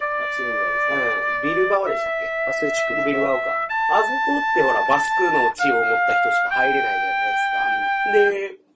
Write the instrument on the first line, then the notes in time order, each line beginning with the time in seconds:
trumpet
0.00 D5
1.85 E5
3.69 A5
5.58 F5
6.50 G5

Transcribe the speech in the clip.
あチーム名ですね。うん、ビルバオでしたっけ？アスレチックビルバオか。あそこってほら、バスクの血を持った人しか入れないじゃないですか。で、